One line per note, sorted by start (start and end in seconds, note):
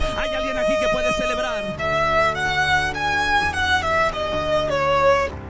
0.00 1.76 D#5
1.78 2.34 E5
2.34 2.93 F#5
2.94 3.53 G#5
3.53 3.82 F#5
3.82 4.11 E5
4.12 4.69 D#5
4.69 5.28 C#5